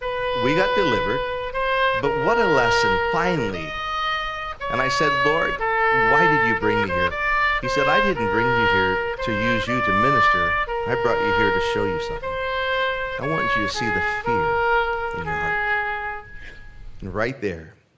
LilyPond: \new Staff \with { instrumentName = "oboe" } { \time 4/4 \tempo 4 = 118 b'2. c''4 | ais'2. dis''4~ | dis''4 cis''2 a'4~ | a'4 ais'8 c''8 d''4 c''4 |
ais'2 c''4 d''4~ | d''4 ais'2. | c''2 cis''4 gis'4 | ais'2 gis'2 | }